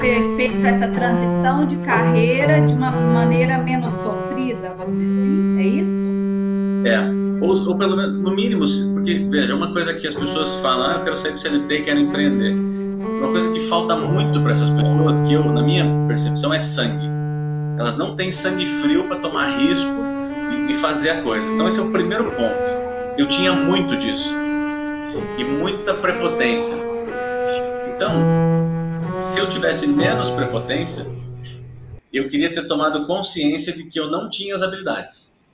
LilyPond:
\new Staff \with { instrumentName = "double bass" } { \time 4/4 \tempo 4 = 62 a8 g8 f4 e8 d8 e4 | fis4 g2.~ | g2~ g8 fis4.~ | fis8 g4 a4 d4.~ |
d2. d'4 | cis'4 d'4 a4 b4 | cis'4 d'4 gis4 ais4 | b4 e4 fis4 b,4 | }